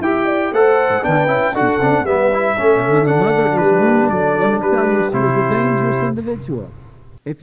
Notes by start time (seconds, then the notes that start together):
0.00 E4 G4 E5 G5
0.25 D5
0.51 A3 A4 C5 F#5
1.02 B3 D4 B4 G5
1.27 C#4 E4
1.52 D4 F#4 A4 F#5
1.80 C4 D4
2.03 G3 B3 B4 E5
2.33 E4
2.57 A3 C#4 A4
3.06 D3 D4 F#5
3.57 G3 G4 B4
4.09 F#3 A4 D5
4.61 G3 G4 B4
5.12 C3 E4 C5